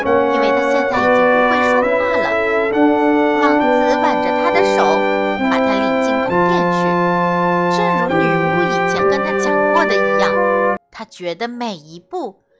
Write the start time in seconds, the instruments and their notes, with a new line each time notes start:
0.00 tuba A#3, trombone C#4, horn C#5, trumpet F#5
0.92 tuba B3, trombone F#4, horn B4, trumpet D5
1.82 tuba C#4, trombone E4, trumpet E5
2.28 horn A4
2.70 trombone D4, tuba D4, trumpet F#5
3.60 tuba B3, horn B4, trumpet G5
4.52 tuba G3
5.38 tuba C4, trombone E4, horn C5
6.29 tuba F3, trombone F4, trumpet A5
8.08 tuba E3, trombone G4, trumpet G5
8.51 tuba F3
8.97 tuba G3, trumpet D5
9.44 trombone D4
9.87 trombone G4, horn B4
10.34 trombone F4